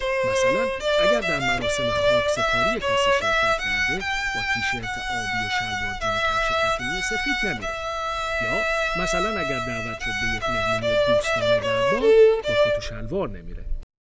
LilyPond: \new Staff \with { instrumentName = "violin" } { \time 4/4 \tempo 4 = 150 c''2 d''4 e''8 f''8 | d''2 e''4 cis''4 | e''4 fis''4 g''2 | fis''2. e''4~ |
e''4 fis''2 e''4~ | e''1~ | e''4 fis''4 e''4 d''4 | e''8 d''8 cis''4 a'4 d''4 | }